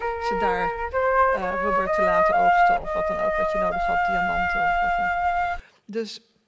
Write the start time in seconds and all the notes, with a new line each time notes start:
0.00 A#4
0.92 C5
1.41 C#5
1.86 D#5
2.32 F5
2.83 D#5
3.71 F5